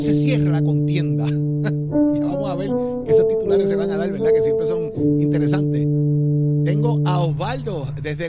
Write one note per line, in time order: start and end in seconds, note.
0.00 1.90 D3
1.91 2.29 D4
2.30 2.67 C#4
2.67 3.05 B3
3.07 3.45 A3
3.45 4.19 G3
4.19 4.95 A3
4.96 7.24 D3